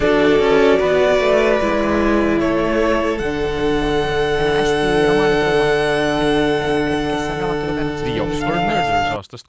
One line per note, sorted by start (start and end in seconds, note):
0.00 0.39 D4
0.00 1.60 F#4
0.00 0.78 A4
0.00 2.39 D5
0.39 0.79 C#4
0.78 1.19 B3
0.78 2.38 B4
1.19 1.59 A3
1.60 2.40 G#3
1.60 3.20 E4
2.39 3.20 A3
2.39 9.16 A4
2.39 3.18 C#5
3.18 9.16 D3
3.18 9.16 D4
3.18 8.38 F#5
8.40 9.16 F5